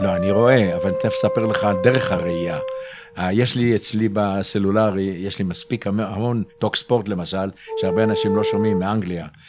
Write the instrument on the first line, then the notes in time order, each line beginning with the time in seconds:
horn
0.00 D5
0.61 C5
2.96 A#4
7.67 A4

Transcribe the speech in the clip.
לא, אני רואה, אבל אני תכף אספר לך דרך הראייה. אה, יש לי אצלי בסלולרי, יש לי מספיק המ- המון טוק ספורט למשל, שהרבה אנשים לא שומעים מאנגליה.